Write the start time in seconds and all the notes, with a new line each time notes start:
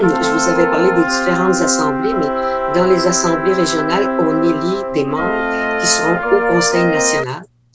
0.00 A3 C4 F4 A4
0.52 A#3
1.03 C4 G4
2.10 E4
5.15 A3 F4 D#5
6.22 A#3 D5
6.70 C4 D#5